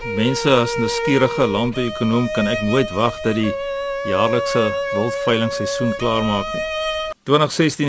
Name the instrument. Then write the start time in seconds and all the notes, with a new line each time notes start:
violin
0.00 A#4
1.73 D#5
3.43 C#5
5.99 D#5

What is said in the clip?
Mense as 'n nuuskierige landbou-ekonoom kan ek nooit wag dat die jaarlikse wildveilingseisoen klaarmaak nie. 2016